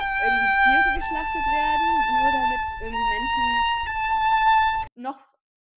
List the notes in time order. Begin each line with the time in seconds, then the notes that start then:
0.00 G5
1.00 A5
2.92 A#5
3.86 A5